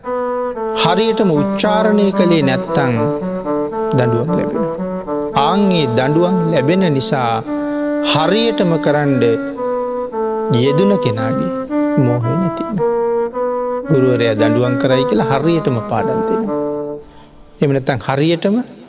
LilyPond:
\new Staff \with { instrumentName = "bassoon" } { \time 4/4 \tempo 4 = 113 b4 a4. g8 fis4 | g8 fis8 e8 d8 fis8 d8 a4 | d8 e8 fis8 d8 a2~ | a2 d'2~ |
d'4 cis'4 b4 a4 | b4 c'4 d'4 e'4 | ais4 b4 cis'4 d'8 cis'8 | b8 a8 gis4 a4 d4 | }